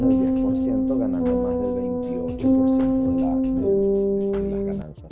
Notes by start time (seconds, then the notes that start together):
0.00 C4
1.19 B3
2.42 C4
3.61 G3